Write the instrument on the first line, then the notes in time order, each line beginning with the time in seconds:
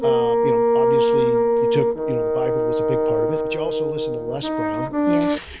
bassoon
0.00 A#3
1.94 D#3
4.41 D#4
4.91 D4